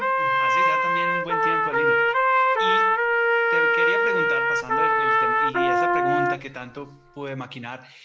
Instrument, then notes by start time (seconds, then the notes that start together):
trumpet
0.00 C5
1.29 A4
1.72 A#4
2.14 C5
2.55 A4
2.97 A#4
4.68 A4
5.54 F4